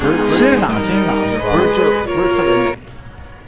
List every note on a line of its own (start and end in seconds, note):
0.00 0.68 G#3
0.00 0.68 B3
0.00 0.68 D#4
0.00 0.68 G#4
0.68 1.37 G3
0.68 1.38 D#4
0.68 1.38 A#4
0.68 2.06 D#5
1.38 2.05 G#3
1.38 2.05 G#4
1.38 2.07 B4
2.05 2.74 A#3
2.05 2.74 F4
2.05 2.75 A#4
2.05 2.75 C#5